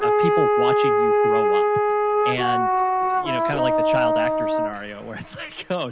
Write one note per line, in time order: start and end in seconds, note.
0.00 2.35 G#4
2.36 3.24 F#4
3.24 3.53 E4
3.55 4.72 D#4